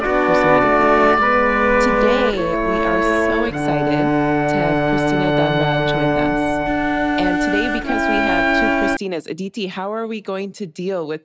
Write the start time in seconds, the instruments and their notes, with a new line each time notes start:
0.00 cello B3, horn D4, trumpet F#4, oboe D5
0.62 cello A3
1.18 cello G#3, horn B3, trumpet B4
2.33 cello A3, horn E4, trumpet A4, oboe C#5
3.50 cello D3, horn D4, oboe F#5
6.66 cello D4
7.82 cello C#4, horn E4, oboe G5